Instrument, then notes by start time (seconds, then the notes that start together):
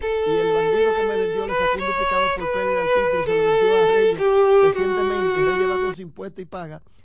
violin
0.01 A4
1.48 B4
1.78 C#5
2.40 B4
3.26 A4
4.18 G4
4.75 F#4